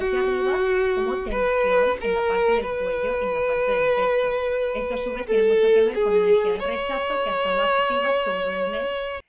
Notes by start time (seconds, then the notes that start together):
0.00 F#4
1.31 B4
2.00 A#4
2.62 B4
5.26 A4
5.94 G#4
6.59 C#5